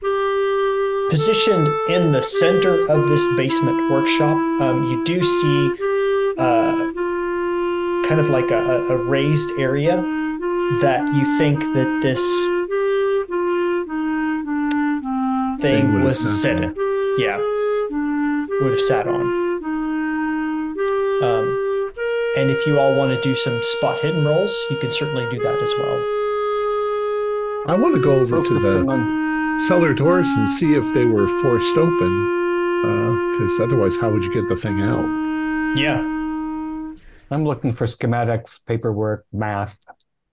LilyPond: \new Staff \with { instrumentName = "clarinet" } { \time 4/4 \tempo 4 = 52 g'4 a'4 g'8 f'8 e'4~ | e'8 f'8 g'8 e'8 f'2~ | f'8 dis'8 f'8 d'8 dis'8 f'8 g'8 f'8 | dis'8 d'8 c'8 d'8 dis'8 g'8 gis'8 d'8 |
g'8 f'8 dis'4 g'4 ais'4~ | ais'2 gis'2 | fis'8 f'8 dis'4 cis'8 dis'8 f'4~ | f'2 dis'2 | }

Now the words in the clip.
positioned in the center of this basement workshop, um, you do see uh, kind of like a, a a raised area that you think that this Thing thing was sat set in. Yeah, would have sat on. Um, and if you all want to do some spot hidden rolls, you can certainly do that as well. I want to go over to the on- cellar doors and see if they were forced open. Because otherwise, how would you get the thing out? Yeah. I'm looking for schematics, paperwork, math.